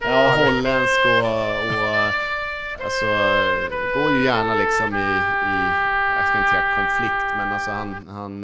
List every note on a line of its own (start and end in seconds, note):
0.00 0.62 A#4
0.64 1.23 C5
1.23 2.78 D5
2.79 3.70 C5
3.70 4.32 B4
4.33 4.91 A4
4.91 8.00 G4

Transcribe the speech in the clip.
Ja, holländsk och, och alltså, går ju gärna liksom i, i, jag ska inte säga konflikt, men alltså han, han,